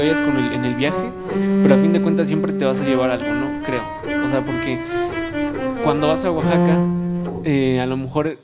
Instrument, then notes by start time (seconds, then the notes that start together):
double bass
0.00 D4
0.85 F#3
1.31 G3
2.80 C4
3.20 D4
3.61 D#4
4.06 D4
4.46 E4
4.87 F4
5.12 E4
5.33 D4
5.56 C4
5.75 A#3
5.97 C4
6.41 F3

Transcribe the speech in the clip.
vayas con el, en el viaje, pero a fin de cuentas siempre te vas a llevar algo, ¿no? Creo. O sea, porque cuando vas a Oaxaca, eh, a lo mejor